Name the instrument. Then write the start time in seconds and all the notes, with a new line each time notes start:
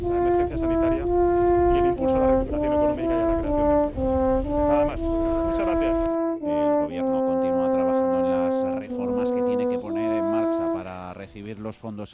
horn
0.00 F4
0.51 E4
0.99 F4
1.96 C4
2.49 D4
2.96 E4
3.43 D4
3.94 C4
4.43 D4
4.93 E4
6.40 D4
6.89 C4
8.87 B3
9.85 E4